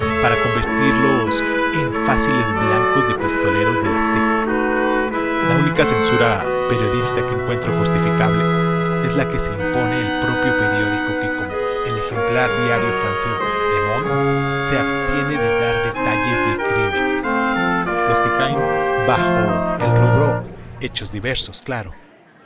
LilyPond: <<
  \new Staff \with { instrumentName = "oboe" } { \time 4/4 \tempo 4 = 94 e''4 cis''4 b'4 cis''4 | d''4 b'4 cis''4 b'4 | e''4 fis''4 dis''4. e''8~ | e''2. fis''4~ |
fis''2 dis''4 f''4 | dis''2 f''2 | g''4 gis''4 g''4 f''4 | d''4 c''2 ais'4 | }
  \new Staff \with { instrumentName = "trumpet" } { \time 4/4 cis''4 a'4 b'4 a'4~ | a'4 b'4 a'4 fis'4 | b'4 c''4 b'2~ | b'1~ |
b'2. cis''4~ | cis''4 c''4 cis''2~ | cis''4 c''4 ais'8 g'8 c''8 a'8 | f'4 g'4 f'8 dis'8 d'4 | }
  \new Staff \with { instrumentName = "clarinet" } { \time 4/4 a'4 e'2. | fis'4 e'2 dis'4 | e'4 a'4 fis'2 | gis'2. dis'4~ |
dis'2 gis'4 ais'4~ | ais'4 gis'2. | ais'4 dis'8 f'8 g'8 dis'8 c'4 | ais2 a4 f4 | }
  \new Staff \with { instrumentName = "double bass" } { \time 4/4 a8 gis8 a4 gis4 a4 | fis4 gis4 a2 | gis8 e8 a4 b4 b,4 | e2. b4~ |
b2. ais8 gis8 | fis4 gis4 cis4 cis'8 c'8 | ais4 c'8 d'8 dis'8 c'8 a8 f8 | ais4 dis4 f4 ais,4 | }
>>